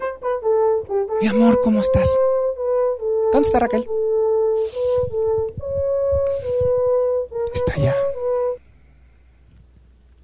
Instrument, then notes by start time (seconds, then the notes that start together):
horn
0.00 C5
0.22 B4
0.42 A4
0.88 G4
1.08 A4
1.29 B4
1.72 C5
2.56 B4
2.99 A4
3.64 B4
3.86 A4
4.72 B4
5.10 A4
5.59 C#5
6.41 B4
7.31 A#4
7.51 B4
7.73 C#5
8.14 B4